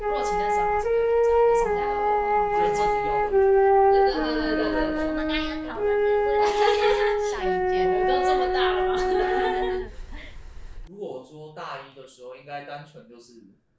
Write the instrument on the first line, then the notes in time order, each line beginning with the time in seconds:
flute
0.00 G#4
0.83 A#4
1.64 G#4
3.30 G4
4.12 D#4
5.76 G#4
7.37 F#4